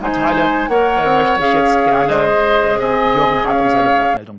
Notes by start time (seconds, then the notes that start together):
0.00 G#3 D#4 C5 G#5
0.68 A#3 A#4 C#5 F#5
1.03 C4
1.38 C#4 G#4 F5
2.09 G#3 C5 D#5
2.79 C4 D#5 G#5
3.43 C#4 C#5 F5